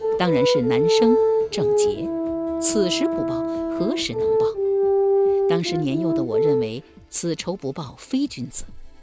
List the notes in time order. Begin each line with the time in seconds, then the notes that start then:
0.00 A4
0.23 B4
0.62 A4
1.51 G#4
1.94 E4
4.12 A4
4.54 G4
5.64 F4
5.89 E4
6.29 A4